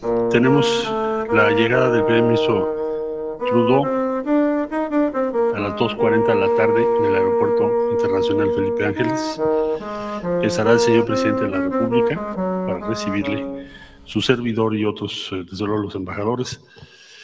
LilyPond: \new Staff \with { instrumentName = "bassoon" } { \time 4/4 \tempo 4 = 141 ais,4 ais4 a4 ais4 | dis1 | b4 c'4 d'4 dis'8 d'8 | c'8 ais8 gis4 ais2~ |
ais1~ | ais4 dis'4 dis4 gis4 | f4 ais4 c'4 cis'8 c'8 | ais8 gis8 fis4 gis4 cis4 | }